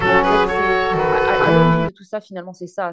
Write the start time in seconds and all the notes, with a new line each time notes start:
0.00 F#3 C#4 F#4 A4
0.22 G#4 B4
0.47 F#4 A4 C#5
0.94 D#3 B4
1.42 E3 E4